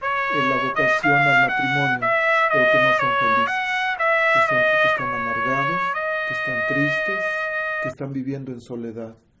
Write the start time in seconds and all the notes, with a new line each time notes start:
0.01 C#5
0.75 D#5
1.03 F5
1.48 F#5
2.01 E5
2.49 D#5
2.99 C#5
3.47 F#5
3.98 E5
4.47 D#5
4.97 C#5
5.94 D#5